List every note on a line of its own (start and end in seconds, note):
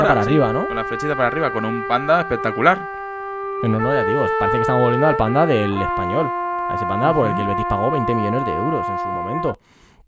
0.01 3.78 G4
3.78 5.22 A4
5.24 5.72 G4
5.74 9.55 F4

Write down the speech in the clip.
flechita para sí, arriba, ¿no? Con la flechita para arriba, con un panda espectacular. No, no, ya te digo, parece que estamos volviendo al panda del español. A ese panda por el que el. Betis pagó 20 millones de euros en su momento.